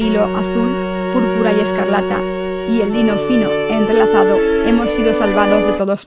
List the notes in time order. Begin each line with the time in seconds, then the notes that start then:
0.00 F#3 F#4 A#4 C#5
2.89 D3 A4 D5
3.89 D4 A4
4.32 C#4 E4
4.82 B3 D4 D5
5.32 G#4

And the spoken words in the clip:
hilo azul, púrpura y escarlata y el lino fino entrelazado, hemos sido salvados de todos